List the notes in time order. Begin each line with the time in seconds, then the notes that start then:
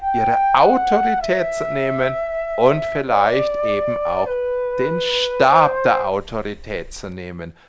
0.00 G5
0.61 F#5
1.20 E5
3.07 D5
4.25 B4
5.50 C5